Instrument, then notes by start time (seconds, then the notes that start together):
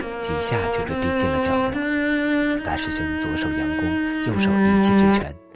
cello
0.00 A#3
0.88 C4
1.73 D4
2.58 D#4
4.34 G3